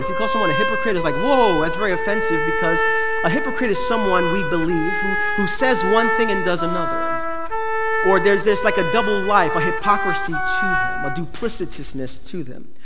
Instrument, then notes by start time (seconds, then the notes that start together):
oboe
0.00 C5
0.95 B4
1.89 A4
3.72 B4
4.68 G#4
5.59 A4
6.56 E4
7.49 A4
8.46 B4
9.35 A4
9.81 G4
10.31 F#4